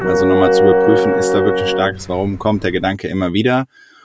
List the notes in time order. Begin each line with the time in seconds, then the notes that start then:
0.00 F#3 A#3 C#4 F#4